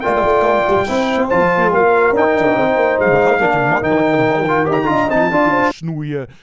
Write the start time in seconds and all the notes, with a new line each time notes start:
0.00 A#3 F4 D5 G5
0.24 A3
0.42 A#3
0.66 G3
0.87 C4 E4 C5
1.29 F3 F4 A5
1.71 A#3 A#4 F5
2.14 D#4 G5
2.34 D4
2.56 C4 C5
2.75 A#3
2.99 G#3 F5
3.39 A#3 D4 A#4
3.81 D#3 D#4 G5
4.48 F4
4.65 D#4 G4
4.71 A#5
4.85 D4 F4 D#5
5.08 C4 D#4 A5
5.31 D4 F4 D5
5.50 C5